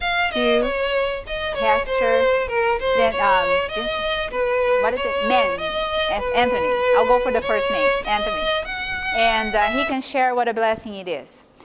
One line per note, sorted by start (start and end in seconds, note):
0.00 0.31 F5
0.31 0.62 D#5
0.62 1.24 C#5
1.27 1.54 D#5
1.54 1.85 C#5
1.86 2.47 C5
2.48 2.79 A#4
2.79 3.10 C5
3.11 3.68 C#5
3.68 4.30 D#5
4.30 4.92 B4
4.96 5.58 C#5
5.58 6.18 D#5
6.18 7.41 B4
7.41 8.03 C#5
8.04 8.64 D#5
8.64 9.57 F#5
9.60 9.91 E5